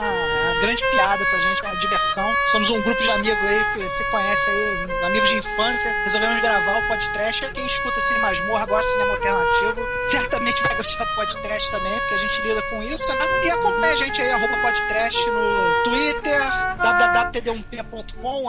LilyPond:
\new Staff \with { instrumentName = "oboe" } { \time 4/4 \tempo 4 = 111 ais'4. c''8 cis''4 dis''4 | cis''4 c''4 gis'4 cis''4~ | cis''4 c''4 gis'2~ | gis'2 cis''2 |
b'4 ais'4 b'4 cis''4 | dis''4 cis''2. | c''4 ais'4 gis'2 | ais'2 gis'8 fis'8 f'4 | }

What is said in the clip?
uma, uma grande piada pra gente, é uma diversão. Somos um grupo de amigos aí que você conhece aí, amigos de infância. Resolvemos gravar o podcast. Quem escuta Cine Masmorra, gosta de cinema alternativo, certamente vai gostar do podcast também, porque a gente lida com isso, né? E acompanha a gente aí, arroba podcast no Twitter, www.td1p.com